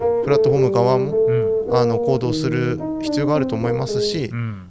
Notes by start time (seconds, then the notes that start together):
0.00 A#3
0.28 A3
0.54 G3
1.10 A3
1.67 A#3
2.21 D#3
2.79 D#4
3.05 D4
3.33 C4
3.63 A#3
3.87 G#3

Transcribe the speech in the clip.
プラットフォーム側もうん。あの行動する必要があると思いますし、うん。